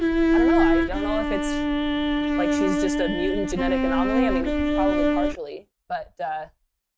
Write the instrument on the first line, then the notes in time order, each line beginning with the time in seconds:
viola
0.00 E4
0.93 D4
3.55 C4
4.44 D4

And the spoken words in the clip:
I don't know. I don't know if it's like she's just a mutant genetic anomaly. I mean, probably partially, but, uh,